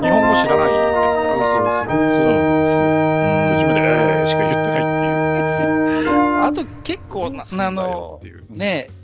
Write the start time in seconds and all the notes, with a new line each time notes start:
0.00 C4 D#4 D#5 A5
0.22 F4
0.45 A#3 G4 A#5
0.94 F4
1.15 D#4
1.38 F4 D5
1.64 G#5
1.86 D#3 D#4 A#4 G5
5.58 D#4
6.03 D4 F4 F5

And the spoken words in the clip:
日本語知らないですから。そうそうそう。そうなんですよ。途中まで、えーしか言ってないっていう。あと、結構、あの、ね、